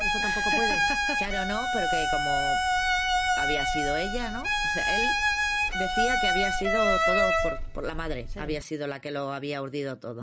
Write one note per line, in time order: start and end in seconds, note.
0.00 1.26 G#5
1.30 4.44 F#5
4.44 5.70 G#5
5.72 6.64 F#5
6.64 7.58 E5